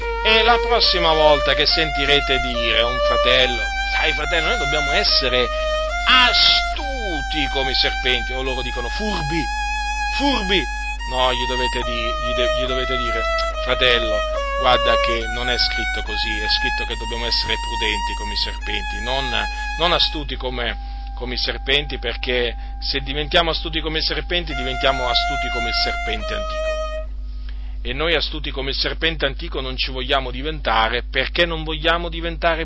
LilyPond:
\new Staff \with { instrumentName = "violin" } { \time 4/4 \tempo 4 = 71 ais'4 d''4 f''4 d''4 | g''4 f''4 dis''4 f''4 | g''2 gis''2~ | gis''4 ais''4 dis''4 e''4 |
dis''4 cis''4 fis''4 gis''4 | ais''2 gis''2 | g''1~ | g''4 f''2 dis''4 | }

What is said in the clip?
e la prossima volta che sentirete dire a un fratello, sai fratello, noi dobbiamo essere astuti come i serpenti, o loro dicono furbi, furbi, no, gli dovete, di, gli de, gli dovete dire, fratello, guarda che non è scritto così, è scritto che dobbiamo essere prudenti come i serpenti, non, non astuti come, come, i serpenti, perché se diventiamo astuti come i serpenti diventiamo astuti come il serpente antico. E noi astuti come il serpente antico non ci vogliamo diventare perché non vogliamo diventare